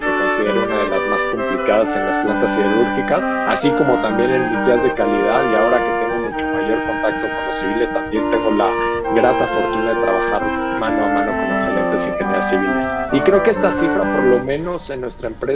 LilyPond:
<<
  \new Staff \with { instrumentName = "flute" } { \time 4/4 \tempo 4 = 133 d''2. e''4 | fis''4 g''2 dis''4 | f''4 g''2 f''4~ | f''4. g''16 gis''16 g''2~ |
g''2 ais''2 | g''4 f''8 g''2~ g''8 | f''4 e''4 d''2 | e''4 d''4 c''4 b'4 | }
  \new Staff \with { instrumentName = "oboe" } { \time 4/4 a'4 b'8 c''8 d''4 c''8 b'8 | a'4 b'2 g'4 | ais'4. gis'8 ais'8 c''8 d''4~ | d''2 ais'2~ |
ais'2. d''4 | c''2 d''4 c''8 ais'8 | a'2. g'4~ | g'4 fis'8 g'8 a'8 fis'8 g'4 | }
  \new Staff \with { instrumentName = "clarinet" } { \time 4/4 fis'4 g'2. | d'2. c'4 | d'4 dis'2 f'4~ | f'2 dis'2~ |
dis'2 f'2 | e'4 f'2 e'4~ | e'8 d'8 c'2 b4 | c'8 b8 a4 d'2 | }
  \new Staff \with { instrumentName = "bassoon" } { \time 4/4 d'4 g8 a8 b4 c'4 | d'4 g2 c'4 | ais8 gis8 g8 f8 g8 dis8 ais4~ | ais2 dis2 |
dis'2 d'4 ais4~ | ais4 a4 ais4 c'4 | d'4 a8 g8 f4 g4 | c4 d8 e8 fis8 d8 g4 | }
>>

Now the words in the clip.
se considera una de las más complicadas en las plantas siderúrgicas, así como también en mis días de calidad y ahora que tengo mucho mayor contacto con los civiles, también tengo la grata fortuna de trabajar mano a mano con excelentes ingenieros civiles. Y creo que esta cifra, por lo menos en nuestra empresa,